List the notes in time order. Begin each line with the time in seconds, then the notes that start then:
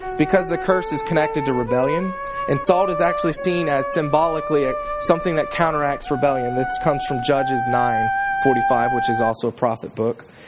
0.00 F#4
0.67 A4
1.66 B4
1.99 C#5
2.66 D5
3.35 C#5
4.00 D5
6.03 F#5
7.33 G5